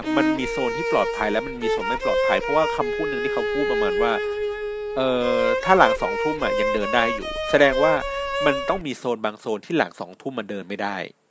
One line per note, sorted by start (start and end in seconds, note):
0.04 0.38 D#4
0.38 1.58 A#4
1.60 1.79 A4
1.79 1.99 A#4
2.00 2.40 C5
2.40 2.79 A#4
2.79 5.19 G#4
5.21 5.61 C5
5.61 5.78 C#5
5.78 5.98 C5
5.98 6.38 A#4
6.40 6.80 C5
6.80 7.20 C#5
7.21 7.61 D#5
7.62 7.70 C#5
7.70 7.99 C5
7.99 8.79 C#5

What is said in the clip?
มันมีโซนที่ปลอดภัย และมันมีโซนไม่ปลอดภัย เพราะว่าคำพูดหนึ่งที่เขาพูดประมาณว่าเอ่อถ้าหลังสองทุ่มอะยังเดินได้อยู่ แสดงว่ามันต้องมีโซนบางโซนที่หลังสองทุ่มมันเดินไม่ได้